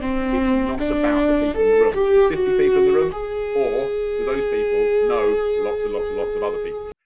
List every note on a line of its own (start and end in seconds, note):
0.00 0.77 C4
0.79 1.54 D4
1.54 1.93 A4
1.94 2.32 G4
2.33 3.10 F#4
3.12 6.92 G#4